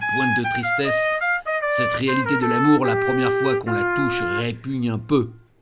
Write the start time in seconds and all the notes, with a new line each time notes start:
0.00 G#5
0.43 G5
0.62 F5
0.84 D#5
1.20 F5
1.45 D#5
1.61 D5
2.07 C5
2.25 A#4
2.41 A4
2.83 G4
3.66 F4